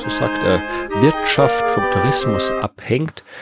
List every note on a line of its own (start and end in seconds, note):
0.00 0.89 G#3
0.00 0.66 D#4
0.00 0.89 C5
0.00 0.90 G#5
0.67 0.87 F4
0.87 1.33 D#4
0.87 1.09 G4
0.87 1.32 D#5
0.87 1.12 A#5
1.12 1.35 G#4
1.12 1.34 G5
1.32 1.79 A#3
1.32 1.58 A#4
1.32 2.19 D5
1.32 1.77 F5
1.60 1.78 G#4
1.77 2.19 B3
1.77 2.63 G4
1.77 2.21 G5
2.19 2.63 C4
2.19 2.63 C5
2.19 2.63 D#5